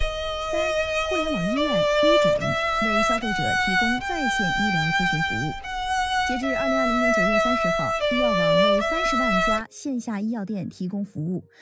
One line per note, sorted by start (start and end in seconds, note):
0.00 1.56 D#5
1.56 2.36 D5
2.40 3.20 E5
3.21 4.00 F#5
4.00 5.60 G5
5.63 6.42 F#5
6.42 8.00 E5
8.00 8.80 D5
8.80 9.60 E5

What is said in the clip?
三、互联网医院医诊为消费者提供在线医疗咨询服务。截至二零二零年九月三十号，医药网为三十万家线下医药店提供服务，